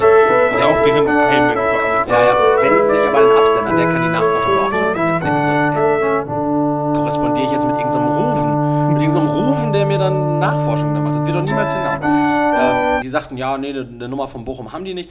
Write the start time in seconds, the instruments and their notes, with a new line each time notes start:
0.00 tuba A3, trombone A4, horn C#5, trumpet E5
0.28 tuba B3, horn B4
0.51 tuba C#4, trombone E4, horn A4
0.80 tuba A3
1.05 trombone D4, tuba D4, trumpet F#5
1.52 tuba C#4, trombone E4, trumpet E5
2.07 tuba B3, trombone F#4, horn B4, trumpet D5
2.38 tuba A3
2.57 trumpet E5
2.63 tuba G#3, trombone E4
2.88 trumpet D5
3.13 tuba A3, horn A4, trumpet C#5
3.65 tuba E3, horn G#4, trumpet B4
3.91 horn B4
4.17 tuba A3, horn A4, trumpet C#5
4.46 tuba G3
4.70 tuba F#3, trombone A3, trumpet D5
4.94 tuba E3, trombone E4, trumpet E5
5.20 tuba D3, trombone D4, trumpet F#5
5.74 tuba A3, trumpet E5
6.00 trombone C#4
6.24 tuba D3, trombone D4, trumpet F#5
11.46 tuba C#4, trombone E4, trumpet A5
12.00 trombone D4, tuba D4, trumpet F#5
12.52 tuba B3, horn B4, trumpet G5